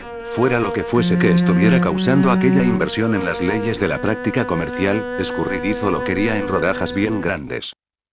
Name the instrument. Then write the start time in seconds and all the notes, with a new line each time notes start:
cello
0.00 A#3
0.96 F3
1.87 F#3
2.83 A#3
3.78 B3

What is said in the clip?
Fuera lo que fuese que estuviera causando aquella inversión en las leyes de la práctica comercial, Escurridizo lo quería en rodajas bien grandes.